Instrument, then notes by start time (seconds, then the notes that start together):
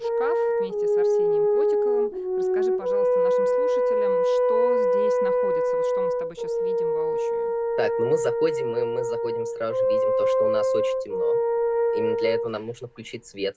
horn
0.00 A#4
0.69 G#4
2.12 F#4
2.81 B4
6.37 A#4
9.69 C5
11.09 A#4